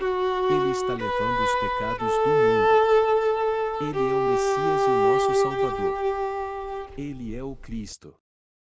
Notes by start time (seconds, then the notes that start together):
0.00 F#4
1.00 B4
1.98 A4
3.92 G4